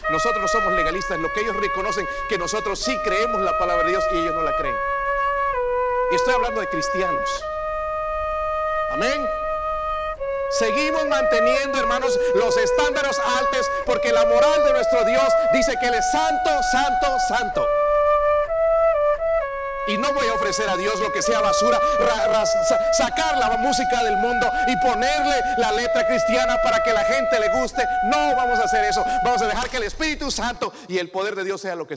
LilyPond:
\new Staff \with { instrumentName = "flute" } { \time 4/4 \tempo 4 = 65 dis''4 cis''2 dis''4~ | dis''4 cis''4 b'4 cis''4 | dis''2. cis''4 | dis''8 cis''8 b'4 cis''4 d''4 |
e''4 fis''2 d''4 | e''8 d''16 e''16 cis''2 d''4 | e''4 fis''2. | e''2 fis''2 | }